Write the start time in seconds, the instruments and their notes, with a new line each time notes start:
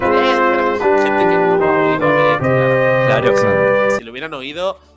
0.00 tuba G#3, trombone C4, horn F4, trumpet C5
0.79 tuba G3, trombone D4, horn G4, trumpet B4
1.20 tuba F3
1.59 tuba D#3, trombone D#4, trumpet C5
1.98 tuba D3, trombone F4, horn B4, trumpet D5
2.39 tuba C3, trombone G4, horn C5, trumpet D#5
3.19 tuba G3, horn B4, trumpet D5